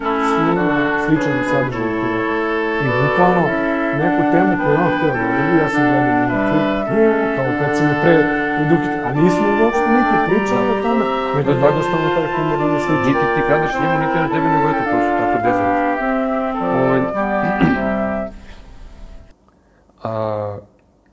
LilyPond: <<
  \new Staff \with { instrumentName = "flute" } { \time 4/4 \tempo 4 = 105 a'2 b'4 cis''4~ | cis''4 d''4 e''4 fis''4 | g''2 fis''4 e''4~ | e''4 fis''2. |
a''4 g''4 ais''2 | a''2. g''4~ | g''4 a''8. g''16 f''2 | e''4 d''2 e''4 | }
  \new Staff \with { instrumentName = "oboe" } { \time 4/4 e'4 fis'4 gis'4 a'4~ | a'1 | b'4 a'2 b'4 | a'1 |
d''2. e''4 | c''2 d''2 | c''8 ais'8 a'2 g'4~ | g'4 a'4 g'2 | }
  \new Staff \with { instrumentName = "clarinet" } { \time 4/4 cis'4 d'2 e'4~ | e'4 fis'4 e'4 d'4~ | d'4 e'4 d'2 | cis'4 d'2. |
f'4 d'4 g'2 | f'1 | e'2 f'4 d'4 | c'2 b4 g4 | }
  \new Staff \with { instrumentName = "bassoon" } { \time 4/4 a4 d4 cis8 b,8 a,4 | a4 b4 cis'4 d'4 | b4 cis'4 d'4 g4 | a4 d2. |
d'4 ais8 a8 g4 c'4 | f4 f'8 e'8 d'8 c'8 ais4 | c'4 cis'4 d'4 b4 | c'4 f4 g4 c4 | }
>>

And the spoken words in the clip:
snima sličan sadržaj koji ja. I bukvalno neku temu koju on hteo da odradi, ja sam gledao njegov klip, je, kao kad si me pre, preduhitrio. A nismo uopšte niti pričali Da. o tome, A to nego je tako. jednostavno taj humor nam je sličan. Niti ti kradeš njemu, niti on tebi, nego eto, prosto tako desilo se. Ovaj... A,